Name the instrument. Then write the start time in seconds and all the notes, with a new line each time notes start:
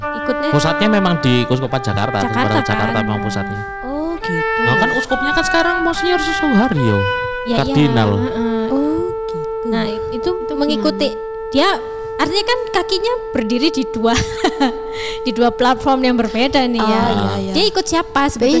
oboe
0.01 D4
1.68 G4
4.20 A4
5.09 F#4
5.94 G4
6.75 B4
7.60 A4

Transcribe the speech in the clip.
ikutnya Pusatnya memang di Kuskupan Jakarta, Jakarta Kuskupan Jakarta kan. memang pusatnya. Oh gitu. Nah, kan uskupnya kan sekarang Monsinyur Susoharyo. Ya, iya, Kardinal. heeh. Oh gitu. Nah, i- itu, mengikuti dia artinya kan kakinya berdiri di dua di dua platform yang berbeda nih ya. iya, iya. Dia ikut siapa Sebetulnya